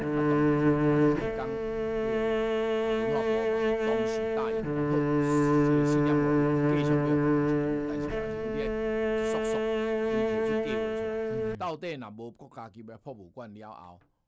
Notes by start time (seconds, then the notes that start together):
0.00 D3
1.20 A3
4.63 D3
8.10 A3